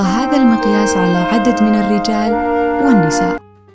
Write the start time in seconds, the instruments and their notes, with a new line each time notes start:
0.00 bassoon C4, clarinet D#4, oboe C5, flute G5
0.59 bassoon A#3
1.13 bassoon G#3, flute F5
2.24 bassoon A#3, clarinet D4, oboe A#4
2.82 oboe F4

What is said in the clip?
هذا المقياس على عدد من الرجال والنساء.